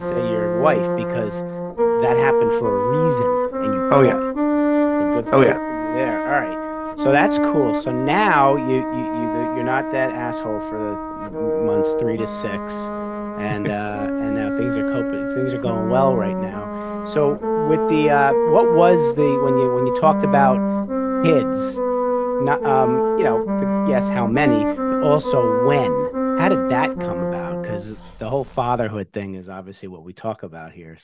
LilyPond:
\new Staff \with { instrumentName = "bassoon" } { \time 4/4 \tempo 4 = 69 f2 ais4 b4 | c'4 d'4 dis'2 | d'4 dis'2.~ | dis'4 dis4 gis2 |
cis'2 fis4 gis4 | a4 ais4 b4 g4 | c'4 b4 a4 g4 | d'8 c'8 b4 c'4 f4 | }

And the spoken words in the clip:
say your wife because that happened for a reason and you Oh, yeah. it. So good Oh, for, yeah. for you there. All right. So that's cool. So now you you you you're not that asshole for the months three to six, and uh and now things are coping. Things are going well right now. So with the uh, what was the when you when you talked about kids, not um you know the, yes how many, but also when. How did that come about? Because the whole fatherhood thing is obviously what we talk about here.